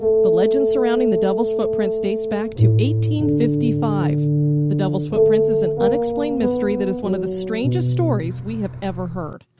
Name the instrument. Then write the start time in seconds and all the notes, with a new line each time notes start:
tuba
0.00 A3
2.58 A2
3.19 D3
5.13 A3
5.77 A#3
6.40 B3
7.03 F#3
7.64 B2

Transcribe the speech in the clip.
The legend surrounding the Devil's Footprints dates back to 1855. The Devil's Footprints is an unexplained mystery that is one of the strangest stories we have ever heard.